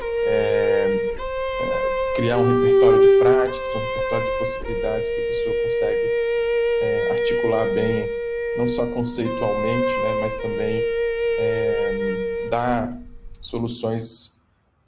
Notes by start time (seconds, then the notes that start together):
0.00 A#4
1.17 C5
2.33 G4
3.47 C5
4.64 A#4
9.24 C5
10.38 A#4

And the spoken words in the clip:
é, é, criar um repertório de práticas, um repertório de possibilidades que a pessoa consegue é, articular bem, não só conceitualmente, né, mas também é, dar soluções,